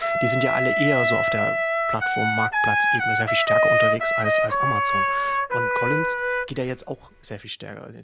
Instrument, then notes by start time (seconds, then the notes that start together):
trumpet
0.00 E5
2.00 F#5
2.51 G#5
2.99 F#5
3.26 E5
3.46 D#5
3.99 E5
4.24 D#5
4.50 C#5
5.49 B4